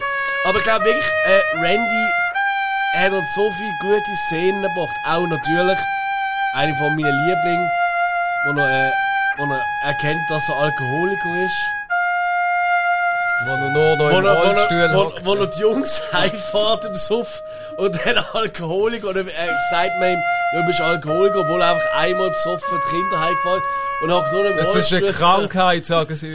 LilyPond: \new Staff \with { instrumentName = "trumpet" } { \time 4/4 \tempo 4 = 77 cis''4 dis''4 f''4 g''4 | gis''2. g''4~ | g''4 f''2 g''4 | gis''2.~ gis''16 f''8.~ |
f''4~ f''16 fis''4 f''4 dis''8.~ | dis''1~ | dis''4 f''2 dis''4~ | dis''4 cis''2 dis''4 | }